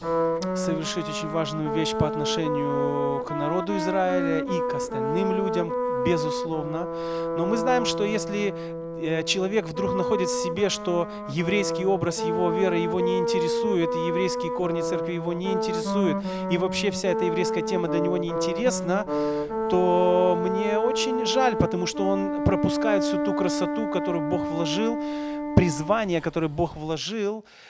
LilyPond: \new Staff \with { instrumentName = "bassoon" } { \time 4/4 \tempo 4 = 74 e8 fis8 gis4 a4 b4 | e'8 dis'8 cis'8 b8 a4 b4 | e1 | b4 gis4 e4 a4 |
ais4 b4 e4 a8 g8 | fis4 a4 d8 e8 fis8 d8 | a2. d'4~ | d'1 | }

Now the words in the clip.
совершить очень важную вещь по отношению к народу Израиля и к остальным людям, безусловно. Но мы знаем, что если э, человек вдруг находит в себе, что еврейский образ его веры его не интересует, и еврейские корни церкви его не интересуют, и вообще вся эта еврейская тема для него не интересна, то мне очень жаль, потому что он пропускает всю ту красоту, которую Бог вложил, призвание, которое Бог вложил,